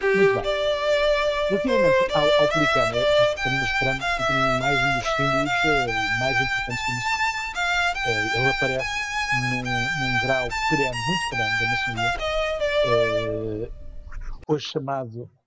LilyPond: \new Staff \with { instrumentName = "violin" } { \time 4/4 \tempo 4 = 143 g'4 d''2. | c''4 d''4 e''4 d''4 | g''4. f''8 e''4 f''4 | e''4 f''4 g''2 |
a''2 f''4 g''4~ | g''4 gis''2 g''4~ | g''4 a''4 ais''4 g''4~ | g''8 f''8 dis''4 d''2 | }